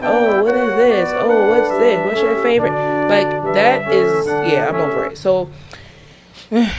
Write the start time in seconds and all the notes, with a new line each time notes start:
0.00 B3 D4 D5 G5
0.24 E4
0.45 A#3 F#4 C#5 F#5
0.84 B3 B4 D5
1.26 D4 F#5
1.52 A3
1.70 G3 E5
2.11 A3 C#4 A4
2.33 G4
2.56 D3 D4 F#4 D5
3.41 G3 B4 E5
3.83 A3 C#4 A4
4.23 D3 D4 F#5
4.68 A3 C#4 E5
4.89 G4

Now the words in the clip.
Oh what is this? Oh what's this? What's your favorite? Like that is yeah i'm over it. So i